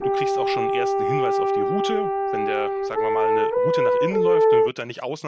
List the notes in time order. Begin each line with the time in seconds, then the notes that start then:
0.00 G4
2.93 A4
3.51 B4
4.12 A4